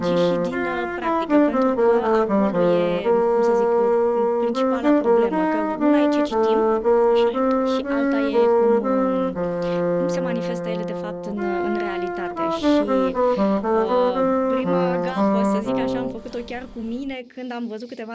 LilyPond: \new Staff \with { instrumentName = "bassoon" } { \time 4/4 \tempo 4 = 119 f4 f'4 e'8 d'8 c'8 ais8 | a8 g8 f4 ais2~ | ais4 c'8 d'8 ais8 dis'4 d'8~ | d'8 a4 ais4 c'4 cis'8~ |
cis'8 ais4 c'4 f4.~ | f2~ f8 f'4.~ | f'8 e'8 d'8 c'8 b8 g8 a8 b8 | c'4 f4 g4 c4 | }